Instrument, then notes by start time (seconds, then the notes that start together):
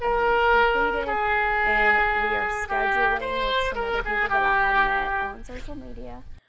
oboe
0.00 A#4
1.06 G#4
2.68 G4
3.20 C5
3.74 A#4
4.04 G#4
4.29 G4